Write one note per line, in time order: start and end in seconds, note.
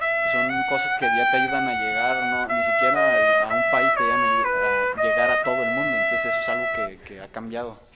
0.00 0.49 E5
0.49 0.98 F#5
1.01 1.48 G5
1.48 2.47 F#5
2.48 2.95 E5
2.95 3.45 D#5
3.49 3.96 E5
3.96 4.44 C#5
4.44 4.93 B4
4.97 5.43 D#5
5.43 6.92 E5